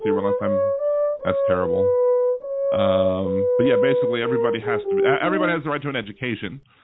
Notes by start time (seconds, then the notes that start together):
0.00 A4
0.20 B4
0.38 C#5
0.78 D5
1.19 C#5
1.59 B4
2.40 C#5
3.21 B4
4.19 A#4
4.62 G#4
4.83 G4
5.20 D#4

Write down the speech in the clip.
see her one last time. That's terrible. Um, but yeah, basically everybody has to. Everybody has the right to an education,